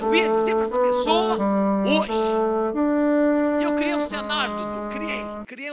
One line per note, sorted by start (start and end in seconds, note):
0.00 0.68 A3
0.70 1.04 B3
1.04 1.37 A3
1.37 2.05 G3
2.07 2.73 A3
2.73 4.09 D4
4.09 5.45 G#3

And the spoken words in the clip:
eu ia dizer para essa pessoa hoje. E eu criei um cenário, Dudu, criei, criei